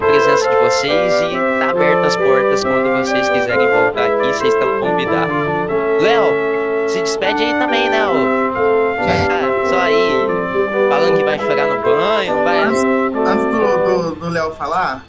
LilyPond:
<<
  \new Staff \with { instrumentName = "trumpet" } { \time 4/4 \tempo 4 = 137 c''4 f''2 e''4 | d''2 e''8 f''8 g''4 | f''4 e''8 d''8 c''4 d''4~ | d''4 e''2.~ |
e''8 fis''4 g''4 e''4 f''8~ | f''4. e''2 d''8~ | d''2 e''4 c''4 | d''4 e''4 d''2 | }
  \new Staff \with { instrumentName = "horn" } { \time 4/4 a'8 b'8 c''4 d''4 c''4~ | c''4 b'4 c''4 d''4 | c''4 b'4 a'2~ | a'1~ |
a'4. g'2 a'8~ | a'8 g'2 a'4. | g'2 b'4 a'4 | g'2 fis'4 g'4 | }
  \new Staff \with { instrumentName = "trombone" } { \time 4/4 e'4 a'4 g'2 | a'4 g'2. | c'8 d'8 e'2 d'8 e'8 | f'8 d'8 cis'2.~ |
cis'8 d'2 c'4.~ | c'8 d'4 c'2~ c'8~ | c'8 b4. e'2 | d'4 c'4 a4 b4 | }
  \new Staff \with { instrumentName = "tuba" } { \time 4/4 a2 b4 c'4 | f4 g4 c'4. b8 | a4 gis4 a8 g8 f8 e8 | d8 f8 a2.~ |
a8 d'4 b4 c'4 a8~ | a8 b4 c'8 b8 a8 g8 f8 | g2 gis4 a4 | b4 c'2 g4 | }
>>